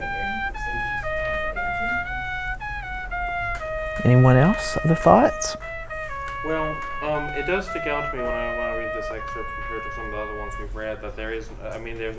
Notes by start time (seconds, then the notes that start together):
0.00 G5
0.53 G#5
1.02 D#5
1.55 F5
2.05 F#5
2.59 G#5
2.82 F#5
3.10 F5
3.59 D#5
5.60 E5
5.89 D#5
6.08 C#5
7.13 F#5
7.65 E5
8.16 D#5
9.17 C#5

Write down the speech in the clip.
figure. Anyone else? Other thoughts? Well, um, it does stick out to me when I when I read this excerpt compared to some of the other ones we've read that there is, I mean, there's